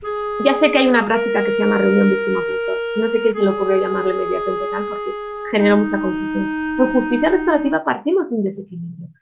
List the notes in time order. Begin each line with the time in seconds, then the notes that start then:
0.02 G#4
1.11 A#4
3.33 G#4
5.56 D#4